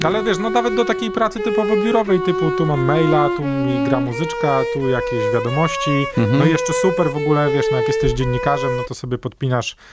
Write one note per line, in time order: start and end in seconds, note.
0.00 1.35 F#4
1.36 2.05 G#4
2.06 2.74 F#4
2.74 3.41 F4
3.41 4.09 C#4
4.11 4.79 A#4
4.81 5.46 B4
5.46 6.12 C#5
6.12 7.14 B4
7.14 8.16 A4
8.19 8.87 B4